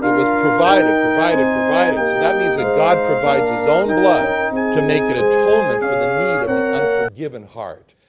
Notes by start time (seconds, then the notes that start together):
0.00 D4 F4 A#4 F5
0.64 D#4 G5
1.28 C4 C5 G#5
1.95 A#3 G4 G5
2.58 G#3 C5 F5
3.21 A#3 D4 A#4
3.85 D#4 G5
4.19 C#4
4.50 C4 G#4 G#5
5.15 G#3 G#4 C5
5.81 C#4 C#5 F5
6.46 C4 A#4 F#5
6.79 A#3